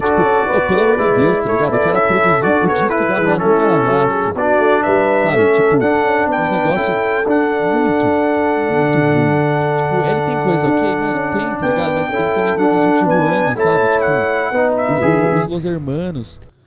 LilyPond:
<<
  \new Staff \with { instrumentName = "trumpet" } { \time 4/4 \tempo 4 = 124 d''2. cis''8 d''8 | e''4 d''8 cis''8 b'4 a'4~ | a'4 d''4 e''2 | fis''4 g''2 fis''4~ |
fis''1~ | fis''1 | g''2 fis''4 gis''4 | a''4 fis''4. e''4. | }
  \new Staff \with { instrumentName = "horn" } { \time 4/4 a'4 b'2 a'4~ | a'2~ a'8 gis'8 e'4 | a'8 gis'8 fis'4 b'4 a'4~ | a'4 b'4 a'2~ |
a'1~ | a'1 | b'4 a'2 b'4 | cis''2 b'2 | }
  \new Staff \with { instrumentName = "trombone" } { \time 4/4 fis'2 e'2~ | e'4 fis'4 e'8. d'16 cis'4~ | cis'4 d'2 cis'4 | d'2 e'4 d'4~ |
d'1~ | d'1~ | d'4 e'4 d'2 | e'2 dis'4 gis'4 | }
  \new Staff \with { instrumentName = "tuba" } { \time 4/4 d'8 cis'8 b8 a8 gis4 a8 b8 | cis'4 d'8 b8 e'8 e8 a4 | fis4 b8 a8 g4 a4 | d'8 cis'8 b4 cis'4 d'4~ |
d'2 d2~ | d2 d'4 cis'4 | b4 cis'4 d'4 b4 | a2 b4 e4 | }
>>